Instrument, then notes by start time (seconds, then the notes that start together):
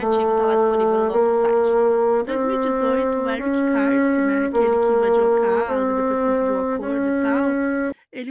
bassoon
0.00 A3
1.11 A#3
2.26 C4
3.38 C#4
4.52 A#3
5.67 C4
6.80 C#4